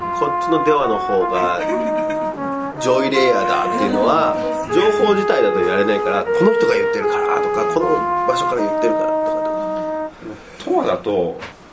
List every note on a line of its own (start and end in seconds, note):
0.00 0.78 F4
0.83 1.20 F#4
1.20 1.58 F4
1.58 2.35 D#4
2.35 2.74 C#4
2.74 3.12 D#4
3.12 3.90 F4
3.90 4.68 D#4
4.68 6.24 G#4
6.24 7.00 A#4
7.00 7.78 G#4
7.80 8.56 F4
8.56 10.12 D#4